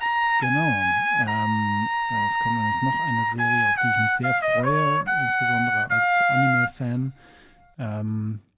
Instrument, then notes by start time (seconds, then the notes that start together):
trumpet
0.00 A#5
0.42 G#5
1.26 A#5
3.37 G#5
3.76 F#5
4.22 F5
4.41 D#5
4.63 C#5
5.06 F#5
5.89 F5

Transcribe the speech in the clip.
Genau. Ähm, es kommt nämlich noch eine Serie, auf die ich mich sehr freue, insbesondere als Anime-Fan. Ähm,